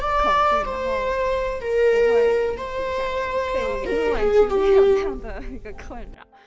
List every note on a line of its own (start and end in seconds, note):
0.00 0.65 D5
0.65 1.60 C5
1.60 2.57 A#4
2.57 3.86 C5
3.86 4.16 A#4
4.16 4.49 G#4
4.49 5.13 G4